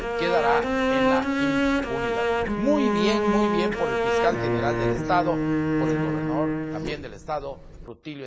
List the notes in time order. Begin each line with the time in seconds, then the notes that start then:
0.00 A#3
0.62 C4
1.23 C#4
1.83 A#3
2.47 G#3
3.73 A#3
4.32 A#2
4.97 D#3